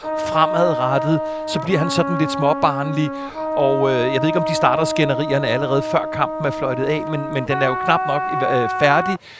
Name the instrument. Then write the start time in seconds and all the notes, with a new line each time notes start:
trombone
0.02 D#4
1.68 C#4
3.33 D#4
7.49 F#4